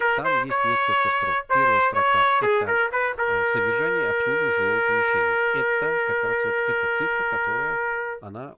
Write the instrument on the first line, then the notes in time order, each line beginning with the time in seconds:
trumpet
0.00 A#4
0.24 C5
0.49 C#5
1.49 C5
1.93 C#5
2.42 G#4
2.67 A#4
2.91 B4
3.17 A#4